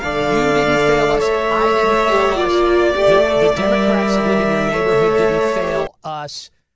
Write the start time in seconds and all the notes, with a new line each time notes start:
0.00 D3 A4 D5 F5
1.20 A3 C#5 E5
2.09 G4
2.35 A#3 F4 D5
2.94 A3 G4
3.25 A4
3.55 G3 A#4 E5
4.71 A3 A4 C#5
5.61 G4